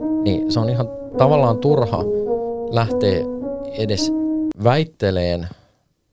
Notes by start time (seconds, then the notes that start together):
0.00 D#4
0.55 C#4
1.13 B3
1.67 A#3
1.98 G#3
2.25 A#3
2.88 B3
3.41 C#4
3.97 D#4